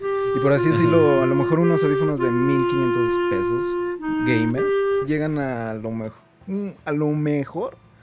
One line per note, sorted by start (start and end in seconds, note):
0.00 0.53 G4
0.54 1.59 F4
1.59 2.12 G4
2.17 3.98 F4
3.98 4.51 D#4
4.53 5.06 G4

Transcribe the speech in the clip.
y por así decirlo, a lo mejor unos audífonos de 1500 pesos, gamer, llegan a lo mejor, mm, a lo mejor,